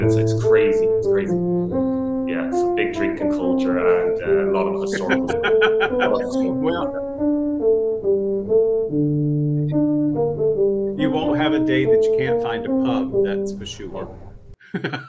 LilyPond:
\new Staff \with { instrumentName = "tuba" } { \time 4/4 \tempo 4 = 142 a,4 a4. g8 f4 | c'2 f'4 e'8 d'8 | c'4 a4 g2 | c'8 ais8 a4 b4 c'4 |
cis'4 d'4 a4 g4 | a4 d2 d'4 | ais8 a8 g4 c'8 d'8 dis'4 | a4 ais4 c'4 g4 | }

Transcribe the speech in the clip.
It's it's crazy. It's crazy. Yeah, so big drinking culture and uh, a lot of historical. lot of historical well, you won't have a day that you can't find a pub. That's for sure. Yeah.